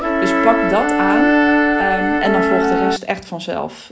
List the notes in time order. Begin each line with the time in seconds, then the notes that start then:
0.00 C#4 E4 A4 E5
0.75 D4 F#5
2.22 A3 C#4 E5
2.61 F#5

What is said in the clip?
Dus pak dat aan. Um, en dan volgt de rest echt vanzelf.